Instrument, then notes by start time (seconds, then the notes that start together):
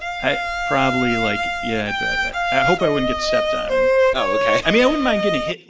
violin
0.00 F5
1.85 G5
2.33 F5
2.79 D#5
3.68 C5
4.16 C#5
4.63 D#5